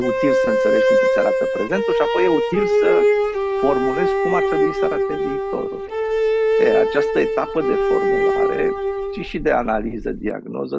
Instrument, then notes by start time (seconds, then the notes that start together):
violin
0.00 C5
1.69 A#4
2.53 G#4
3.34 G4
5.89 A4
7.58 G4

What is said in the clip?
util să înțelegi cum îți arată prezentul și apoi e util să formulezi cum ar trebui să arate viitorul. E, această etapă de formulare, ci și de analiză, diagnoză,